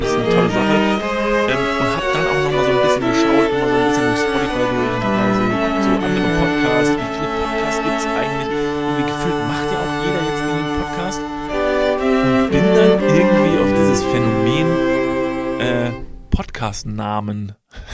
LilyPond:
<<
  \new Staff \with { instrumentName = "violin" } { \time 4/4 \tempo 4 = 120 dis''2. e''4 | fis''4 d''4 e''4 fis''4~ | fis''2 e''2 | fis''2 e''2~ |
e''4 fis''2.~ | fis''2. d''4 | e''4 d''4 c''4 b'4 | c''1 | }
  \new Staff \with { instrumentName = "violin" } { \time 4/4 g'8 gis'8 ais'4 c''4 cis''4~ | cis''4 b'4 a'2~ | a'4 b'2 a'4~ | a'1~ |
a'1~ | a'2. g'4~ | g'4 a'4 g'2~ | g'1 | }
  \new Staff \with { instrumentName = "viola" } { \time 4/4 ais4 dis'4 gis'2 | fis'2 e'4 d'4~ | d'2. cis'4 | d'2 cis'2~ |
cis'4 d'2.~ | d'1 | c'4 a4 d'4. e'16 f'16 | e'1 | }
  \new Staff \with { instrumentName = "cello" } { \time 4/4 dis8 f8 g4 gis4 cis'4 | ais4 b4 cis'4 d'4~ | d'8 cis'8 b8 a8 g4 a8 g8 | fis8 e8 d4 a2~ |
a4 d2.~ | d2. b4 | c'4 fis4 g4 g,4 | c1 | }
>>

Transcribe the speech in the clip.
Das ist eine tolle Sache. Ähm, und habe dann auch noch mal so ein bisschen geschaut, bin mal so ein bisschen durch Spotify durch und habe mal so geguckt, so andere Podcasts, wie viele Podcasts gibt's eigentlich? Irgendwie gefühlt macht ja auch jeder jetzt irgendwie einen Podcast und bin dann irgendwie auf dieses Phänomen äh, Podcast-Namen